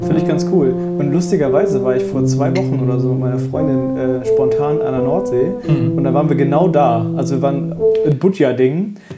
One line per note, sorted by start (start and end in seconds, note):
0.00 1.39 F3
1.42 2.12 G3
2.12 3.53 C3
3.54 4.24 C4
4.24 4.94 A3
4.94 5.63 B3
5.63 7.75 E3
7.78 8.12 A3